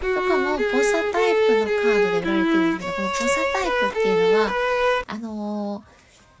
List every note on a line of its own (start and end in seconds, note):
0.02 0.57 F#4
0.57 1.13 G#4
1.14 1.65 A4
1.65 2.21 G#4
2.24 2.80 E4
2.80 3.63 C#5
3.63 3.92 B4
3.94 4.47 A4
4.47 5.03 B4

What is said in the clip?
とかも、ポサタイプのカードで売られてるんですけど、このポサタイプっていうのは、あのー、